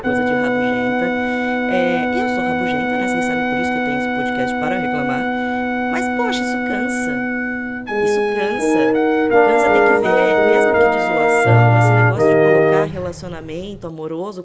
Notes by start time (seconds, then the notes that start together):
0.00 B3 D#4 B4 F#5
7.86 G#3 G#5
8.57 D#4 A#4
8.94 F#5
9.30 A#3 D4 F5
9.67 G#3
10.01 F#3 D#4 F#5
10.35 G#3
10.73 A#3 F5
11.44 A#2 D4
11.80 G#4
12.15 D#3 A#3 G4 D#5